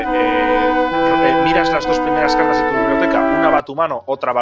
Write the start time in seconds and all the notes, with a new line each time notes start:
0.00 B3 D#4 B4 F#5
0.89 E3 E4 G5
1.79 B3 D#4 F#5
2.25 A4
2.72 C#4 E4 E5
3.16 G4